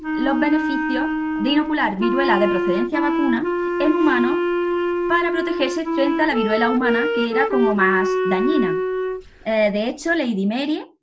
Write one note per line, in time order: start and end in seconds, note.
0.00 1.94 D#4
1.99 2.90 F4
2.90 3.38 E4
3.41 5.82 F4
5.82 6.30 E4
6.30 6.79 A4
6.80 7.28 A#4
7.30 7.50 A4
7.50 7.74 G4
7.75 9.20 F#4